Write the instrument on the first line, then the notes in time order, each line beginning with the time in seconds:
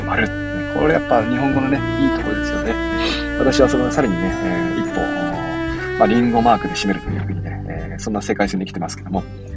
cello
0.00 D4
1.75 E4
2.22 D4
2.67 E4
3.08 D4
3.99 E4
4.89 D4
5.35 E4
5.77 F#4
6.23 G#4